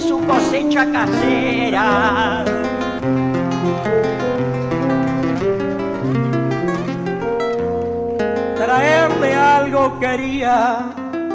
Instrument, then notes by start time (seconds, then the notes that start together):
tuba
0.00 E4
0.59 D4
1.21 C4
1.81 B3
3.01 C4
3.60 F3
3.87 A3
4.20 B3
4.80 C4
5.40 G3
6.00 C3
6.59 F3
7.21 A#3